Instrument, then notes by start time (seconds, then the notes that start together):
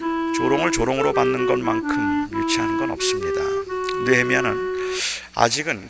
clarinet
0.00 E4
0.95 A4
1.12 G4
1.35 F#4
1.60 E4
1.81 D4
2.30 E4
2.96 F#4
3.18 G4
3.65 F#4